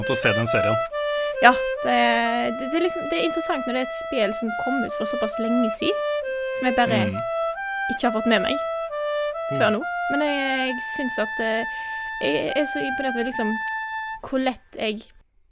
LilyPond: \new Staff \with { instrumentName = "clarinet" } { \time 4/4 \tempo 4 = 135 c''8 d''8 e''4 d''4 c''4 | d''4 e''2.~ | e''2 f''4 d''4 | e''4 d''4 c''2 |
e''4 g''4 e''2 | d''4 e''4 f''4 g''4 | a''1 | g''2 a''2 | }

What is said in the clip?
meg til å se den serien. Ja, det det, det, er liksom, det er interessant når det er et spill som kom ut for såpass lenge siden, som jeg bare Mm. ikke har fått med meg før nå. Men jeg, jeg syns at eh, Jeg er så imponert over liksom hvor lett jeg